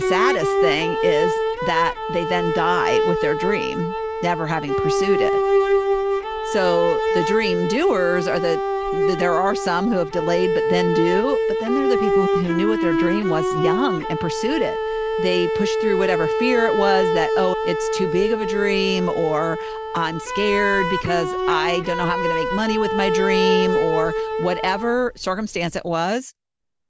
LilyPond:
\new Staff \with { instrumentName = "violin" } { \time 4/4 \tempo 4 = 77 fis'8 g'8 a'4 b'8 a'4.~ | a'2 g'2 | a'2 g'2~ | g'4 a'2 g'4 |
e'4 fis'4 a'2~ | a'1~ | a'2 b'4 fis'4 | b'4 a'2. | }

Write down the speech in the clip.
saddest thing is that they then die with their dream, never having pursued it. So the dream doers are the, the, there are some who have delayed but then do, but then they're the people who knew what their dream was young and pursued it. They pushed through whatever fear it was that, oh, it's too big of a dream, or I'm scared because I don't know how I'm going to make money with my dream, or whatever circumstance it was